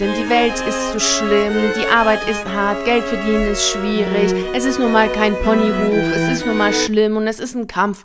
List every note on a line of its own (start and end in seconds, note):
0.00 0.24 G#3
0.00 0.48 D#4
0.00 0.26 C5
0.00 0.97 G#5
0.24 0.47 A#3
0.24 0.48 C#5
0.47 0.96 C4
0.47 1.47 G#4
0.47 0.97 D#5
0.96 1.45 C#4
0.96 1.50 C#5
0.96 1.46 E5
1.46 1.71 D#4
1.46 1.97 A4
1.46 1.74 C5
1.46 1.95 F#5
1.72 1.95 C#4
1.72 1.95 C#5
1.95 2.20 C4
1.95 3.43 G#4
1.95 2.44 D#5
1.95 2.45 G#5
2.23 2.45 G#3
2.45 3.43 C#4
2.45 3.94 C#5
2.45 4.41 E5
3.43 3.93 A#3
3.43 5.40 F#4
3.93 4.41 F#3
3.93 4.45 A#4
4.41 5.40 B3
4.41 6.65 B4
4.41 5.40 D#5
5.41 5.65 G3
5.41 5.90 B3
5.41 5.91 E5
5.65 5.90 F#3
5.91 6.40 E3
5.91 6.39 E4
5.91 6.39 G5
6.39 6.87 B3
6.39 6.87 D#4
6.39 6.87 F#5
6.65 6.87 A4